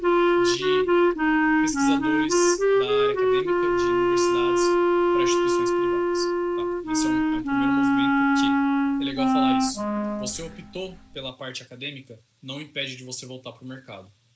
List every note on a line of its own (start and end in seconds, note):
0.00 0.57 F4
0.58 0.84 F#4
0.84 1.13 F4
1.15 1.71 D#4
1.71 1.98 C#4
1.98 2.27 D#4
2.28 2.56 F4
2.57 2.85 G4
2.85 3.14 G#4
3.14 3.42 F#4
3.44 6.84 F4
6.84 7.41 D#4
7.43 9.14 C#4
9.14 9.71 C4
9.72 10.30 G#3